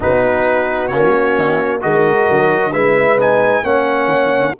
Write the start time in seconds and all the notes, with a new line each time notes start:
0.00 B3 D#4 F#4 B4
0.87 A#3 C#4 C#5
1.80 G#3 F#4 A#4 D#5
2.29 F#3
2.71 G#3 E4 B4 E5
3.18 D#4 G#5
3.63 A#3 C#4 C#5 F#5